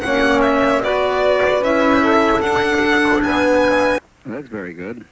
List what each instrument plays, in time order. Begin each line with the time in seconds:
0.00 double bass A#3, clarinet C#4, saxophone C#5, violin F#5
0.42 violin E5
0.82 double bass B3, clarinet F#4, saxophone B4, violin D5
1.60 double bass C#4, clarinet E4, violin E5
2.01 saxophone A4
2.41 double bass D4, clarinet D4, violin F#5
3.22 double bass B3, saxophone B4, violin G#5